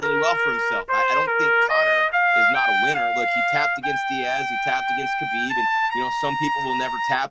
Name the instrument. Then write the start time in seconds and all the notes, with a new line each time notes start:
trumpet
0.01 A#4
0.88 C5
1.27 A#4
1.68 D#5
2.12 F5
2.54 G5
2.94 F5
3.82 G5
5.49 A5
5.90 A#5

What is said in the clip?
really well for himself. I, I don't think Conor is not a winner. Look, he tapped against Diaz, he tapped against Khabib, and you know some people will never tap.